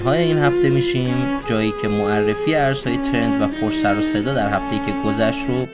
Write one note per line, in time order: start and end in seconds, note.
0.00 1.05 F4
1.06 1.41 C#4
1.41 2.83 G#4
2.84 3.52 C#4
3.52 4.23 D#4
4.23 5.64 C#4